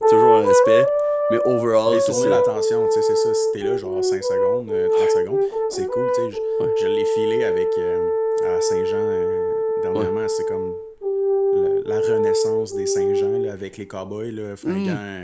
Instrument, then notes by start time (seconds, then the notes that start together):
horn
0.01 A4
0.43 B4
0.63 C#5
0.84 D5
1.70 C#5
2.11 B4
2.53 A4
3.60 G4
3.82 F#4
4.21 B4
4.67 A4
5.28 G4
5.51 A4
5.73 F#4
5.88 B4
6.33 A4
11.01 G4
11.84 A4
12.70 G4